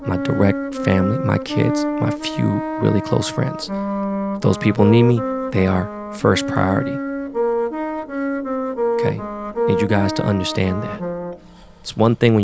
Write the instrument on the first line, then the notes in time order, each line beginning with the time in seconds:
bassoon
0.00 C#4
0.72 C4
1.47 D4
2.18 D#4
3.67 G3
4.40 G#3
4.76 A#3
5.15 C4
5.52 G#3
6.20 C#4
7.33 A#3
7.70 D#4
8.07 C#4
8.43 C4
8.75 A#3
9.17 G#3
9.54 A#3
9.87 D#4
10.62 G#3
10.98 F3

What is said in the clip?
my direct family, my kids, my few really close friends. If those people need me, they are first priority. Okay. Need you guys to understand that. It's one thing when